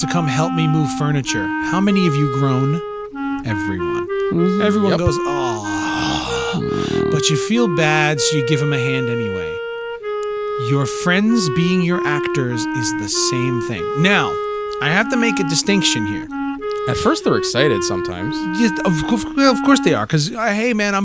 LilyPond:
\new Staff \with { instrumentName = "clarinet" } { \time 4/4 \tempo 4 = 96 c'2 dis'4 gis'4~ | gis'4 cis'8 dis'8 f'8 g'8 gis'4 | f'4 dis'4 ais'8 gis'8 g'4 | f'4 ais'2. |
gis'2 fis'4 f'4 | dis'4 f'4 gis'2 | cis'4 dis'4 cis'8 gis'4 fis'8 | f'4 dis'2 cis'4 | }